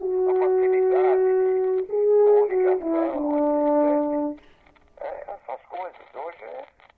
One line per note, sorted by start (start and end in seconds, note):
0.00 1.88 F#4
1.89 2.48 G#4
2.48 2.80 F#4
2.80 3.11 E4
3.13 4.38 D4